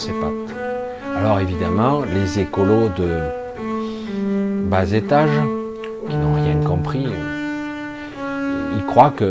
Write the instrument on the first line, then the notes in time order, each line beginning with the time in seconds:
double bass
0.00 A3
0.51 B3
1.00 C#4
1.51 A3
2.04 D4
2.52 C#4
3.05 B3
3.57 A3
4.05 G3
5.07 A3
6.07 D3
7.11 D4
8.14 C#4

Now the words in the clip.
ses pattes. Alors évidemment, les écolos de bas étage, qui n'ont rien compris, ils croient que